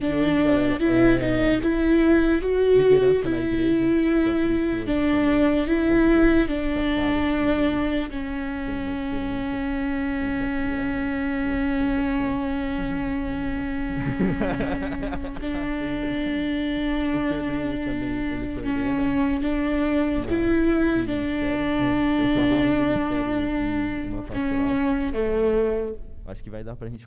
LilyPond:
\new Staff \with { instrumentName = "viola" } { \time 4/4 \tempo 4 = 74 d'4 e'8 dis'8 e'4 fis'4 | e'2 d'4 e'4 | d'2 cis'2~ | cis'1~ |
cis'2. d'4~ | d'2. cis'4 | d'4 e'4 d'2~ | d'2 cis'4 a4 | }